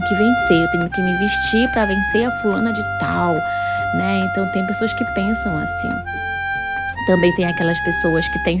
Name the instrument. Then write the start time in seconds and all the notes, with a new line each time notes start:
clarinet
0.00 F5
0.90 G5
1.79 G#5
2.24 F5
6.04 G5
6.94 A#5
7.40 G#5